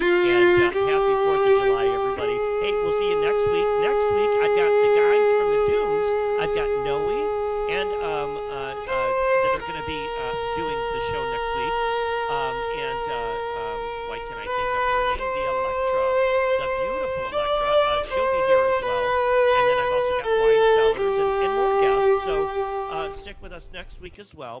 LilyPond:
\new Staff \with { instrumentName = "violin" } { \time 4/4 \tempo 4 = 83 f'4 g'2 gis'4~ | gis'1~ | gis'1~ | gis'16 c''4 ais'2~ ais'8.~ |
ais'1 | b'4 c''2. | d''4 c''4 b'2 | a'4 g'2. | }